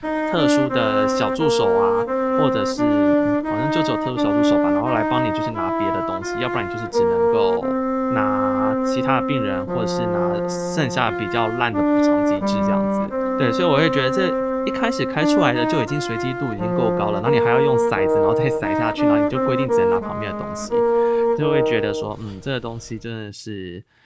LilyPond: \new Staff \with { instrumentName = "bassoon" } { \time 4/4 \tempo 4 = 87 dis'8 d'8 c'4 ais4 c'4 | d'4 dis'4 d'4 dis'4 | e'4 f'4 ais4 c'4~ | c'2 f2 |
f'4 d'4 g4 c'4~ | c'2 d'8 dis'8 f'4 | f4 ais4 dis4 dis'8 d'8 | c'8 ais8 gis4 ais4 dis4 | }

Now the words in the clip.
特殊的小助手啊，或者是嗯，好像就只有特殊小助手吧，然后来帮你就是拿别的东西，要不然你就是只能够。拿其他的病人，或者是拿剩下比较烂的补偿机制这样子，对，所以我会觉得这一开始开出来的就已经随机度已经够高了，然后你还要用骰子，然后再骰下去，然后你就规定只能拿旁边的东西，就会觉得说，嗯，这个东西真的是